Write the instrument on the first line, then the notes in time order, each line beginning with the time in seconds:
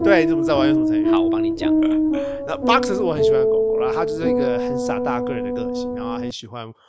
tuba
0.00 E4
0.53 D#4
1.02 E4
1.60 D#4
2.10 C#4
2.62 B3
3.15 A3
4.23 B3